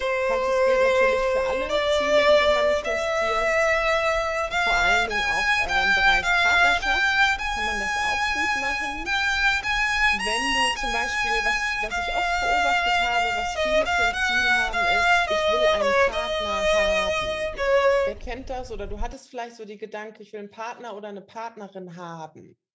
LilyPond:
\new Staff \with { instrumentName = "violin" } { \time 4/4 \tempo 4 = 106 c''2. d''4~ | d''4 e''2. | f''4 gis''4 g''4 f''4 | g''4 gis''2. |
g''4 gis''4 ais''4 gis''4~ | gis''4 f''2. | dis''8 f''8 fis''4 f''4 dis''4 | cis''8 dis''2~ dis''8 cis''4 | }